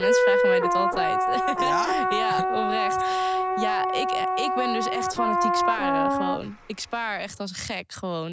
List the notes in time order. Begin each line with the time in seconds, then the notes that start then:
0.00 B4
0.62 F4
0.95 F#4
1.56 F4
1.87 F#4
5.16 F4
5.78 C#4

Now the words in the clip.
Mensen vragen mij dit altijd. Ja? ja, oprecht. Ja, ik, ik ben dus echt fanatiek sparen gewoon. Ik spaar echt als een gek gewoon.